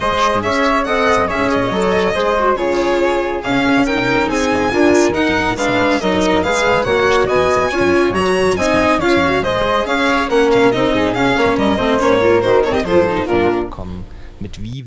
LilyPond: <<
  \new Staff \with { instrumentName = "violin" } { \time 4/4 \tempo 4 = 140 dis''4 e''4 fis''4 e''8 dis''8~ | dis''2 cis''2 | f''4 g''4 gis''2 | fis''4 f''4 dis''4 f''4 |
fis''4 gis''2 ais''4 | gis''4 f''4 dis''4 f''4 | fis''8 f''8 dis''4 f''4 dis''4 | cis''4 c''8 cis''16 dis''16 c''4 ais'4 | }
  \new Staff \with { instrumentName = "flute" } { \time 4/4 c''4 cis''4 dis''4 cis''4~ | cis''4 c''4 gis'2~ | gis'4 ais'4 gis'4 ais'4~ | ais'4 b'4 ais'4 b'4 |
cis''4 dis''4 cis''2 | dis''4 cis''4 c''4 cis''4 | ais'4. gis'4 cis''8 ais'8 c''8~ | c''8 ais'4 a'16 g'16 a'4 f'4 | }
  \new Staff \with { instrumentName = "viola" } { \time 4/4 gis'2 a'4 gis'4 | a'4 gis'8 fis'8 f'2 | cis'4 dis'2 f'4 | dis'4 d'4 dis'4 gis'4 |
fis'2 f'4 fis'4 | dis'4 f'8 fis'8 gis'2 | cis'4 dis'4 cis'4. c'8 | cis'8 f'8 fis'8 c'8 f'8 dis'8 d'4 | }
  \new Staff \with { instrumentName = "bassoon" } { \time 4/4 gis4 cis'4 c'4 cis'4 | fis4 gis4 cis2 | cis'2 c'4 d'4 | dis'4 gis4 fis4 gis4 |
ais4 b4 cis'4 fis4 | c'4 cis'4 gis4 cis'4 | ais4 c'4 cis'8 ais8 g8 a8 | ais4 dis4 f4 ais,4 | }
>>